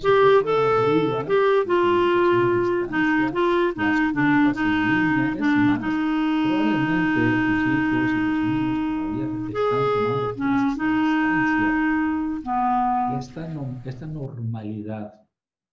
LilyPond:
\new Staff \with { instrumentName = "clarinet" } { \time 4/4 \tempo 4 = 145 g'4 a'2 g'4 | f'2. dis'4 | f'4 dis'4 d'4 dis'4~ | dis'4 d'4 dis'2~ |
dis'1~ | dis'2. gis'4~ | gis'4 cis'4 dis'2~ | dis'2 b2 | }